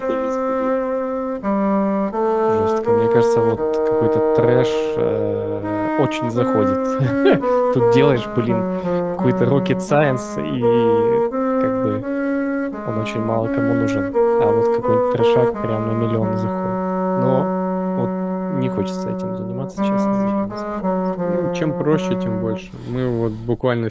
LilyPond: \new Staff \with { instrumentName = "bassoon" } { \time 4/4 \tempo 4 = 85 c'2 g4 a4 | ais4 dis2. | dis'4 c'4 cis'8 b8 ais8 gis8 | fis8 f8 fis4 gis4 ais4 |
c'4 cis'4 gis4 cis'4 | ais4 b8 ais8 gis4 fis4~ | fis1 | g4 gis8 fis8 f4 fis4 | }